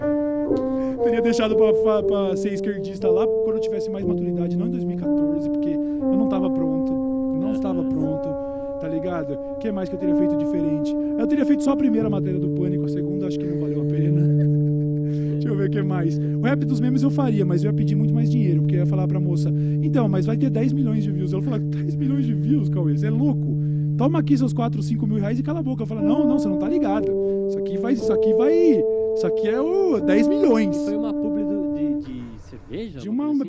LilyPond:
\new Staff \with { instrumentName = "tuba" } { \time 4/4 \tempo 4 = 60 d'8 c'8 ais8 a8 g4 a4 | f4 d'4 c'2 | cis'2 d'2 | d1~ |
d1~ | d1~ | d2 d'4 g4 | a2 d'2 | }